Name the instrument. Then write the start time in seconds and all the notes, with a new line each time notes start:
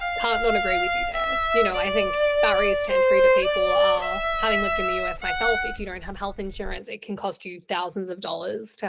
violin
0.00 F5
1.13 E5
1.73 D5
2.88 C5
3.42 D5
4.01 E5
5.21 F#5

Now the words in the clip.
can't not agree with you there. You know, I think barriers to entry to people are having lived in the US myself, if you don't have health insurance, it can cost you thousands of dollars to